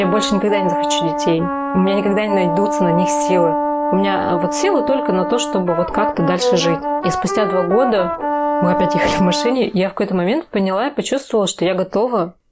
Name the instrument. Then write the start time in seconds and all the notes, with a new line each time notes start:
trombone
0.00 C#4
0.46 D4
1.36 C#4
2.25 D4
5.66 E4
5.92 D4
6.16 C#4
6.37 B3
6.58 C#4
6.81 D4
7.02 F#4
7.27 G4
7.70 F#4
7.96 E4
8.20 D4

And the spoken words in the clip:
я больше никогда не захочу детей. У меня никогда не найдутся на них силы. У меня вот силы только на то, чтобы вот как-то дальше жить. И спустя два года мы опять ехали в машине, я в какой-то момент поняла и почувствовала, что я готова